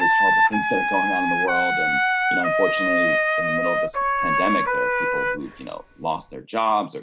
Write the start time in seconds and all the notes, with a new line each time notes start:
0.00 A5
0.51 G#5
1.47 F#5
2.43 D#5
3.94 C#5
4.66 B4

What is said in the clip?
these horrible things that are going on in the world, and you know, unfortunately, in the middle of this pandemic, there are people who've you know lost their jobs, or